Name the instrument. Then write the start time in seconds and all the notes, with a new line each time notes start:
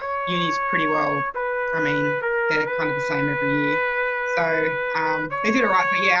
trumpet
0.00 C#5
1.34 B4
2.22 A#4
2.66 B4
5.30 C#5